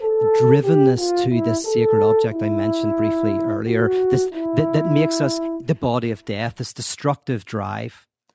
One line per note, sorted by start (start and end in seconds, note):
0.00 0.63 A4
0.63 0.96 G4
0.96 1.29 F4
1.30 1.63 E4
1.64 2.30 A4
2.30 3.63 E4
3.65 4.31 F#4
4.31 5.65 E4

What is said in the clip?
drivenness to this sacred object I mentioned briefly earlier. This that, that makes us the body of death, this destructive drive